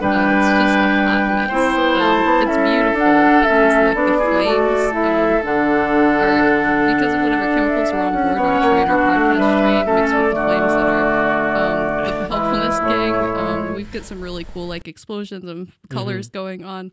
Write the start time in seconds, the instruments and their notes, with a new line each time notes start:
0.00 bassoon G3, clarinet D4, oboe B4, flute G5
1.48 bassoon C4, clarinet E4, oboe C5
1.74 bassoon B3
1.98 bassoon A3, flute A5
2.24 bassoon B3
2.46 bassoon C#4, oboe A4, flute E5
2.93 bassoon D4, clarinet D4, flute F#5
3.43 clarinet C#4, flute E5
3.49 bassoon A3
3.94 bassoon B3, clarinet D4, flute D5
4.18 clarinet E4, oboe G#4
4.43 bassoon A3, clarinet F#4, oboe A4
4.91 clarinet E4, flute E5
5.43 bassoon D3, clarinet D4, flute F#5
7.37 bassoon D4
7.66 flute E5
7.91 flute F#5
8.12 bassoon C#4
8.36 bassoon B3, clarinet C#4, oboe C#5
8.61 bassoon A#3
8.86 bassoon B3, clarinet D4, oboe F#4
9.14 bassoon A3
9.34 bassoon G3, oboe B4, flute E5
9.84 bassoon A3, clarinet C#4, oboe A4
10.11 flute D5
10.29 bassoon D3, clarinet A3, oboe F#4
12.27 bassoon E3, clarinet G#3, oboe E4, flute B4
12.80 bassoon A2, clarinet A3, flute C#5
13.29 clarinet G#3